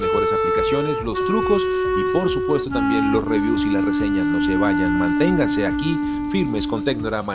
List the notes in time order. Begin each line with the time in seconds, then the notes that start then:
0.00 A4
1.12 F#4
2.67 C#4
3.22 D4